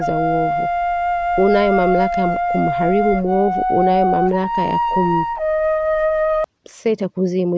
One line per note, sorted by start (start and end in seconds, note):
0.00 3.21 F5
3.22 4.30 F#5
4.31 5.37 A#5
5.37 6.44 D#5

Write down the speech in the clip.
za uovu. Unayo mamlaka ya kumharibu mwovu, unayo mamlaka ya kumseta kuzimu.